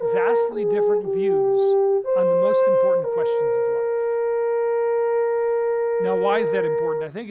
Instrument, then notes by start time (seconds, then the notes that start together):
horn
0.00 A#4
0.52 G#4
1.03 G4
2.04 C5
3.03 A#4